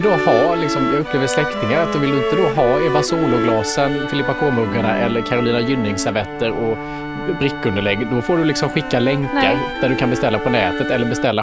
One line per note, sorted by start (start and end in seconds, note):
0.00 0.52 D4
0.00 0.51 F#4
0.00 1.01 A4
0.00 0.49 D5
0.50 1.01 C#4
0.50 1.02 E4
0.50 1.02 E5
1.01 1.52 B3
1.01 2.04 B4
1.01 2.03 D5
1.01 1.53 F#5
1.52 2.03 G#3
1.52 2.56 E5
2.03 2.54 A3
2.03 2.56 A4
2.03 2.54 C#5
2.55 3.08 B3
2.55 3.07 F#4
2.55 3.07 B4
2.55 3.07 D5
3.07 3.57 C#4
3.07 3.59 E4
3.07 4.10 A4
3.07 3.59 E5
3.57 4.08 D4
3.57 5.63 D4
3.57 4.62 F#5
4.09 4.60 B3
4.09 5.13 B4
4.62 5.14 G3
4.62 6.15 E5
5.13 6.15 A3
5.13 9.22 A4
5.63 6.15 C#4
6.15 8.20 D3
6.15 9.75 D4
6.15 9.21 F#5
8.20 8.71 D4
8.71 9.22 C4
9.21 9.76 B3
9.21 9.73 B4
9.21 10.23 G5
9.73 10.27 C#4
9.73 10.26 E4
9.73 11.25 A4
10.27 11.25 D4
10.27 11.25 F#5